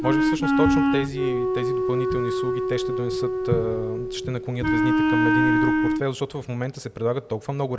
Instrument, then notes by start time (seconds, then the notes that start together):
clarinet
0.00 D#4
0.39 C#4
1.08 F#4
4.61 D#4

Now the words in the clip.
Може би всъщност точно тези, тези допълнителни услуги, те ще донесат, ще наклонят везните към един или друг портфел, защото в момента се предлагат толкова много